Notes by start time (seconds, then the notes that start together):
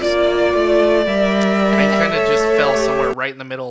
0.00 A#3 F4 D5
0.53 A3
1.06 G3 A#4 E5
2.10 A3 A4 C#5
2.63 G4